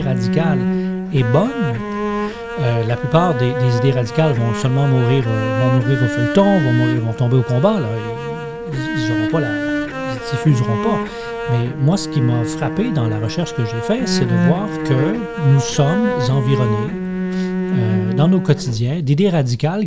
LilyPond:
\new Staff \with { instrumentName = "cello" } { \time 4/4 \tempo 4 = 103 fis2 b8 ais8 gis4 | ais4 b2 ais8 gis8 | ais4 c'4 d'4 dis'4 | ais2. dis'4 |
d'4 c'8 ais8 gis4 ais4 | dis2. ais4 | fis8 f8 dis4 ais4 b4 | gis4 fis2. | }